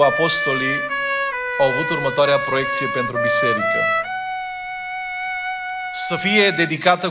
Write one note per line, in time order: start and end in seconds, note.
0.01 0.89 D5
0.89 1.31 C#5
1.31 2.21 B4
2.22 3.12 C#5
3.13 3.58 D5
3.58 4.03 E5
4.03 6.71 F#5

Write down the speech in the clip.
apostolii au avut următoarea proiecție pentru biserică. să fie dedicată